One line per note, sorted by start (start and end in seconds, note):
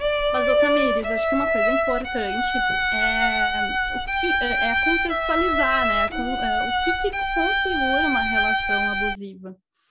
0.00 1.02 D5
1.04 2.03 E5
2.03 4.07 F#5
4.07 5.08 G5
5.08 6.10 E5
6.11 7.12 F#5
7.12 9.15 G5